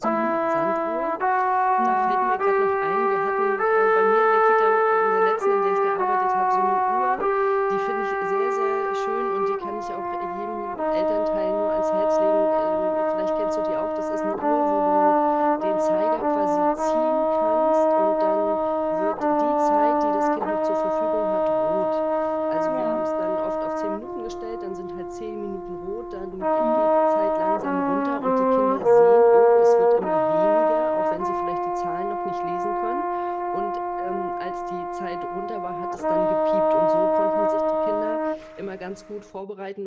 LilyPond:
\new Staff \with { instrumentName = "trombone" } { \time 4/4 \tempo 4 = 50 e'4 fis'4 g'4 a'4~ | a'8 g'8 fis'4 g'2 | f'4 dis'2. | d'4 dis'8 d'8 dis'2 |
d'4 dis'2. | f'2 dis'4 cis'8 c'8 | ais4 dis'4 f'2~ | f'2 dis'2 | }